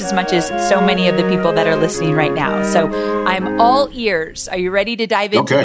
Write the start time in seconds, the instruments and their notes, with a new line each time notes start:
0.00 cello A#3, horn C#4, clarinet C#5, flute F#5
0.24 horn D#4
0.49 cello G#3, horn F4, flute F5
0.75 horn G#4
0.95 cello F#3, horn A#4, flute D#5
1.36 clarinet A#4
1.44 cello G#3, horn G#4, clarinet C5
1.70 horn F#4
1.90 cello C#3, horn F4, clarinet G#4, flute C#5
2.41 cello G3, horn D#4, clarinet A#4, flute D#5
2.87 cello G#3, clarinet G#4, flute C5
3.37 cello G#2, horn C4, clarinet D#4, flute G#4